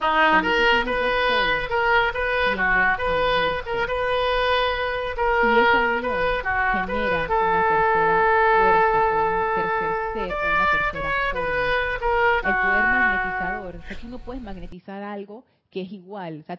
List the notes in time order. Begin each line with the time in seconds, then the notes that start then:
0.00 D#4
0.42 A#4
0.86 B4
1.69 A#4
2.14 B4
2.56 F#4
2.98 B4
3.65 A#4
3.87 B4
5.16 A#4
6.02 B4
6.43 F#4
6.88 B4
7.28 A4
10.28 D5
10.94 C#5
11.34 B4
12.00 A#4
12.42 F#4